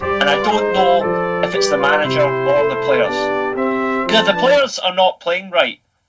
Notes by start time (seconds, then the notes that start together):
0.00 G3 G4 C5 D5
0.26 B4
0.41 F4
0.49 G#3 D#4 C5
0.75 G3 E4
1.00 F3 A4 D5
1.52 G3 G4 B4
1.77 F4
2.01 C3 E4 G4 C5
2.56 A3 A4
3.03 B3 D4 G4 D5
3.55 C4 E5
4.05 F3 A4 A5
4.32 D4 B4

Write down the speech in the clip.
And I don't know if it's the manager or the players. Because if the players are not playing right,